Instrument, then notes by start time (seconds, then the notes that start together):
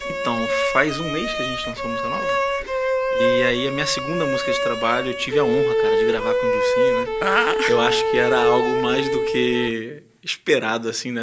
violin
0.00 C#5
0.87 D#5
1.76 C#5
2.66 C5
3.53 C#5
5.30 A4
6.18 B4
7.05 A4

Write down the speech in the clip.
então, faz um mês que a gente lançou música nova. E aí a minha segunda música de trabalho, eu tive a honra, cara, de gravar com o Dilcinho, né? Ah, Eu acho que era algo mais do que esperado, assim, né?